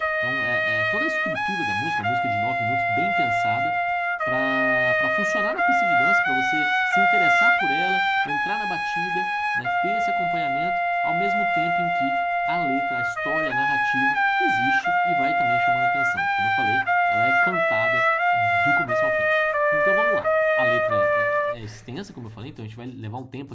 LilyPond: \new Staff \with { instrumentName = "trumpet" } { \time 4/4 \tempo 4 = 89 dis''2 gis''4 f''4~ | f''2~ f''16 dis''4.~ dis''16~ | dis''16 f''4 fis''4 f''4 g''8.~ | g''16 gis''2 f''4.~ f''16~ |
f''2.~ f''8 dis''8 | gis''4 g''4 f''2 | g''4 f''4 e''4 f''4 | dis''4 d''4 dis''4 d''4 | }